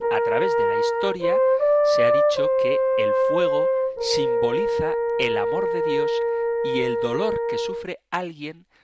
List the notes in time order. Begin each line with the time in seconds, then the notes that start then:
0.00 A#4
1.19 C5
1.59 D5
2.35 C5
3.96 A#4